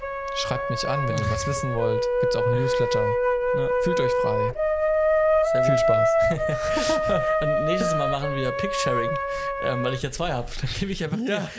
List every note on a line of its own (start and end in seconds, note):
0.00 1.79 C#5
1.79 4.51 B4
4.55 5.43 D#5
5.43 6.34 E5
6.36 8.17 D#5
8.21 10.02 C#5